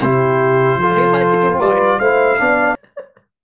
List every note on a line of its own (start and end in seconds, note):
0.00 0.76 C3
0.00 0.82 E4
0.00 0.79 G4
0.00 1.59 C5
0.76 1.55 F3
0.76 1.59 A4
0.82 2.00 F4
1.59 1.99 G3
1.59 1.98 B4
1.59 1.99 D5
1.98 2.39 A3
1.98 2.38 E4
1.98 2.37 C5
1.98 2.75 F5
2.38 2.75 B3
2.38 2.75 D4
2.38 2.75 D5